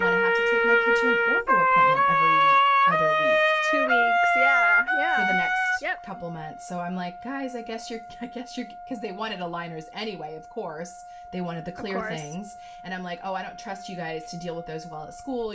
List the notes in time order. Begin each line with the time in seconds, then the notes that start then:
0.00 A#4
1.47 C5
1.95 C#5
2.90 D#5
3.88 F5
4.86 F#5
5.79 F5